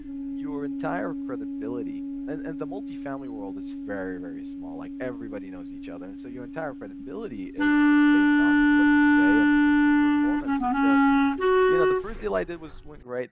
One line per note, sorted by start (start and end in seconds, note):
0.00 7.58 C#4
7.58 10.42 D4
10.43 10.59 C#4
10.59 10.72 B3
10.72 11.35 C#4
11.38 12.01 F#4